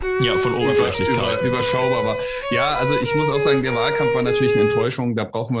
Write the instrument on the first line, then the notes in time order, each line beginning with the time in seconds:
violin
0.02 F#4
0.59 G#4
0.93 A#4
1.21 B4
2.41 C#5
2.74 B4
3.03 A#4
3.33 G#4
3.64 A#4
4.25 G#4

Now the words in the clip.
ja, von Oberflächlichkeit. Über, über, überschaubar war. Ja, also ich muss auch sagen, der Wahlkampf war natürlich eine Enttäuschung, da brauchen wir